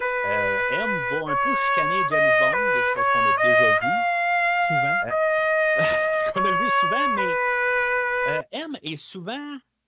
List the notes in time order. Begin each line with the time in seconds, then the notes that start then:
0.00 B4
1.27 C#5
2.10 D#5
2.53 B4
2.96 C#5
3.37 D#5
3.81 F5
5.09 D#5
6.34 C#5
7.17 B4